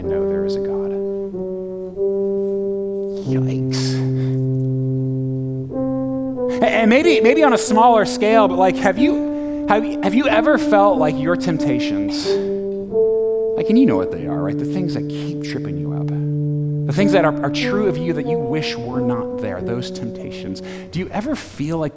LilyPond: \new Staff \with { instrumentName = "tuba" } { \time 4/4 \tempo 4 = 92 g2 fis4 g4~ | g4 c2.~ | c8. c'4 b4 a4 b16~ | b8. c'4 d'2 dis'16~ |
dis'16 d'8 c'4 d'4 g4 a16~ | a4.~ a16 d2~ d16~ | d2 d'4 b4 | ais4 b4 fis2 | }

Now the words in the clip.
know there is a God. Yikes. And maybe, maybe on a smaller scale, but like, have you, have, have you ever felt like your temptations, like, and you know what they are, right? The things that keep tripping you up the things that are, are true of you that you wish were not there, those temptations, do you ever feel like